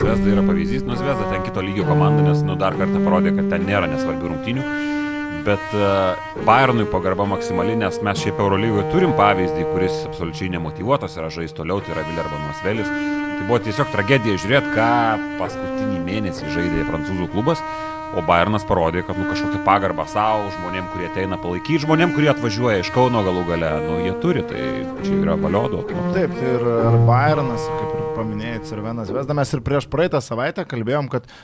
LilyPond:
\new Staff \with { instrumentName = "double bass" } { \time 4/4 \tempo 4 = 66 g4 fis4 d4 g4 | c'4 d'4 dis'4 gis4 | ais4 dis2.~ | dis4 dis'4 d'4 dis'4 |
d'4 c'4 d'4 dis'4~ | dis'4 d'4 dis'2 | d'4 dis'4 ais4 c'8 g8 | gis8 f8 ais8 ais,8 dis2 | }